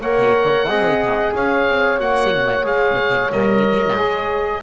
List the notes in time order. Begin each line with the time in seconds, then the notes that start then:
0.00 A#3 A#4 C#5 F#5
0.66 C4 G#4 D#5
1.33 C#4 C#5 F5
1.67 C4
1.99 A#3 F#4 F#5
2.63 G#3 G#4 F5
3.31 G3 A#4 D#5
3.95 G#3 G#4